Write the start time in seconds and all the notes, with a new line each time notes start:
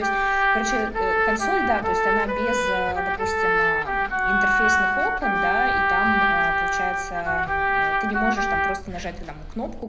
0.00 G4
0.94 A4
1.39 G4
1.83 A4
2.27 B4
2.95 G4
3.18 A4
3.85 G4
4.10 F#4
5.20 G4
7.24 F#4
7.46 G4
8.13 F#4
8.35 G4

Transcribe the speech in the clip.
есть, короче, э, консоль, да, то есть она без, допустим, э, интерфейсных окон, да, и там, получается, ты не можешь там просто нажать там кнопку